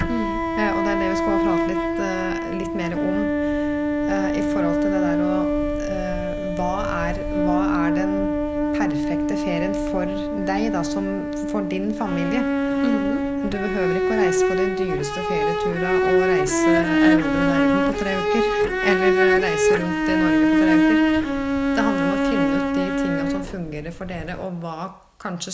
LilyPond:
\new Staff \with { instrumentName = "cello" } { \time 4/4 \tempo 4 = 82 e'1 | d'1~ | d'1~ | d'1~ |
d'8 cis'2 fis'4.~ | fis'8 gis'4 fis'4 e'8 dis'8 cis'8~ | cis'8 gis'4 fis'4 gis'8 dis'4~ | dis'4 cis'2. | }